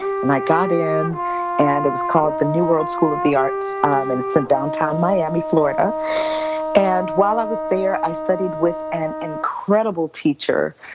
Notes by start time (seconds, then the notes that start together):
0.00 G4
1.12 F4
2.24 D#4
2.76 F4
3.34 G4
4.48 D#4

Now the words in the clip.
And I got in, and it was called the New World School of the Arts, um, and it's in downtown Miami, Florida. And while I was there, I studied with an incredible teacher.